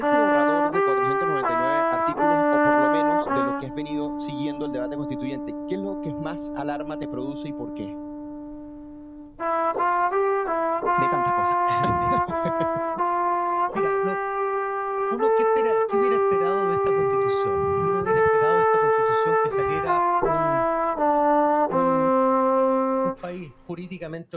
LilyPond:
\new Staff \with { instrumentName = "trombone" } { \time 4/4 \tempo 4 = 83 d'4 g'4 e'4 d'4~ | d'8 cis'8 d'2.~ | d'1~ | d'4 e'8 f'8 g'8 e'8 f'4~ |
f'4 e'4 f'4 g'4~ | g'4 a'4 g'2~ | g'4 a'2 g'8 f'8 | e'4 d'4 c'2 | }